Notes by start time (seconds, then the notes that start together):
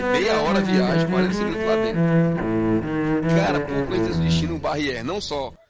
0.00 B3
0.23 A3
0.47 G3
0.65 F#3
0.90 E3
1.08 F#3
1.30 G#3
1.52 A3
1.93 E3
2.41 A2
2.82 D#3
3.23 E3
3.46 D3
3.68 C#3
3.87 A2
4.12 E2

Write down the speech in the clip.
Meia hora viagem, 45 minutos lá dentro. Cara, por coincidência do destino, o Barrière não só